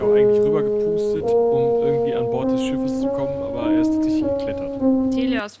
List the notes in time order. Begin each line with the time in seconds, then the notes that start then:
0.00 G#3
1.22 A#3
2.41 C4
3.01 C#4
3.61 D#4
4.21 C#4
4.80 C4